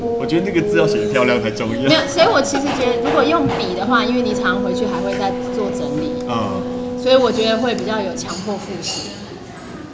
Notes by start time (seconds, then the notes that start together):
0.00 A#3
0.55 G#3
1.68 C#4
2.80 A#3
3.85 B3